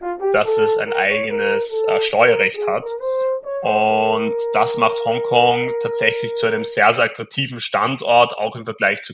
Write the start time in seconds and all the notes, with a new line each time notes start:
0.01 F4
0.19 G4
0.44 A4
0.86 A#4
1.08 C#5
1.29 A#4
1.69 A4
2.16 A#4
2.54 G#4
2.82 A#4
2.99 C5
3.43 C#5
3.63 C5
3.88 A#4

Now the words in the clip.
dass es ein eigenes äh, Steuerrecht hat. Und das macht Hongkong tatsächlich zu einem sehr, sehr attraktiven Standort, auch im Vergleich zu